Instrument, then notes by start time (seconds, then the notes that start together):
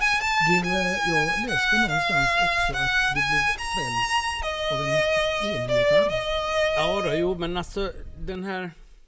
violin
0.00 G#5
0.20 A5
0.63 G#5
1.47 F#5
1.88 F5
2.73 F#5
3.14 G#5
3.58 A#5
4.42 D#5
5.68 D5
6.09 D#5